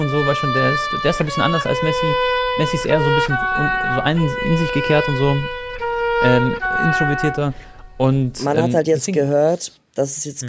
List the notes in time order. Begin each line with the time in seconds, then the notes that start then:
0.00 D5
1.26 C#5
1.64 B4
2.88 A#4
3.28 F#4
4.15 B4
5.79 A#4
6.60 F#4